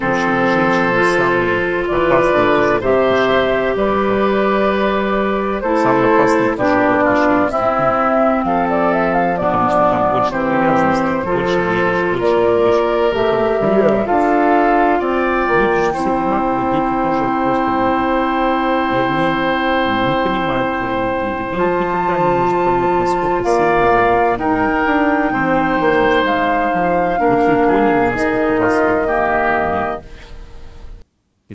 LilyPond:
<<
  \new Staff \with { instrumentName = "flute" } { \time 4/4 \tempo 4 = 64 c''2 d''4 e''4 | d''2 c''4 d''4 | e''4 f''16 d''16 e''16 f''16 d''4 c''4~ | c''4 d''4 e''4 f''4 |
g''1~ | g''2. a''4~ | a''4 f''4 g''2 | f''2 dis''2 | }
  \new Staff \with { instrumentName = "oboe" } { \time 4/4 a'2 b'4 c''4 | b'2 a'4 g'8 f'8 | e'4 a'4 d'4 g'4 | a'4 ais'2 a'4 |
d''4 c''2.~ | c''1~ | c''4 d''4 ais'4 c''4~ | c''4 ais'8 gis'4 f'8 g'4 | }
  \new Staff \with { instrumentName = "clarinet" } { \time 4/4 c'4 f'2 g'4~ | g'2 e'4 d'4 | c'2 b4 c'4 | f'2 g'4 f'4~ |
f'4 e'2.~ | e'2. f'4~ | f'2 dis'2~ | dis'4 d'4 dis'4 ais4 | }
  \new Staff \with { instrumentName = "bassoon" } { \time 4/4 f2 e8 d8 c4 | g2 a4 b4 | c'4 f2 e4 | f4 ais4 a8 g8 d'4 |
c'8 ais8 c'2.~ | c'2. f4~ | f4 ais4 dis'8 d'8 c'8 ais8 | gis8 f8 ais4 dis2 | }
>>